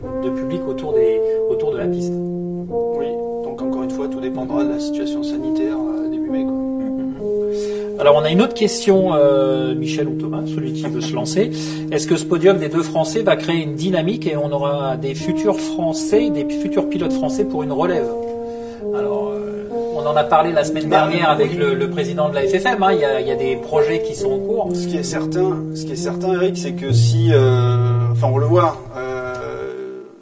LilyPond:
\new Staff \with { instrumentName = "tuba" } { \time 4/4 \tempo 4 = 67 c'4 a4 f4 ais4 | c'4 d'4 dis'4 c'4 | gis4 ais4 dis2~ | dis1~ |
dis4 dis'4 d'4 c'4 | ais4 gis4 ais4 dis4 | f4 g8 a8 ais8 a8 g8 f8 | dis4 f4 ais,2 | }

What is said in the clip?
de public autour, des, autour de la piste. Oui. Donc encore une fois, tout dépendra de la situation sanitaire euh, début mai. Quoi. Alors on a une autre question, euh, Michel ou Thomas, celui qui veut se lancer. Est-ce que ce podium des deux Français va créer une dynamique et on aura des futurs Français, des futurs pilotes français pour une relève? Alors euh, on en a parlé la semaine Bah, dernière avec le, le président de la FFM. hein. Il, y a, il y a des projets qui sont en cours. Ce qui est certain, ce qui est certain, Eric, c'est que si, euh, enfin, on le voit, euh,